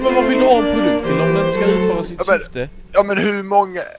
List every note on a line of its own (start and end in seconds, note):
0.00 0.50 A3
0.00 0.53 C4
0.00 0.29 F4
0.00 0.51 C5
0.31 0.52 D#4
0.52 1.52 A#3
0.52 1.03 A#3
0.52 1.03 D4
0.52 1.03 D5
1.03 1.52 E3
1.03 1.54 G4
1.03 2.04 C5
1.52 2.03 F#3
1.52 2.03 A3
1.52 2.05 A4